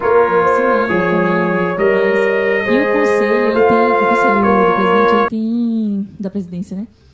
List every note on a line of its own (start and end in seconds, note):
0.00 0.88 A#3
0.00 0.88 F4
0.00 0.42 A#4
0.00 1.78 C#5
0.42 0.87 C5
0.88 1.76 F3
0.88 1.76 G#4
0.88 2.64 C#5
1.77 2.65 G3
1.77 2.65 A#4
1.77 3.54 D#5
2.64 3.52 G#3
2.64 3.53 G#4
2.64 4.41 C5
3.52 4.40 A3
3.52 5.28 F4
3.52 4.42 F5
4.42 5.28 A#3
4.42 5.28 A#4
4.42 5.28 C#5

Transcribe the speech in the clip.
é, o Sinama, Conama e tudo mais. E o conselho, ele tem, o conselho do presidente, ele tem, da presidência, né?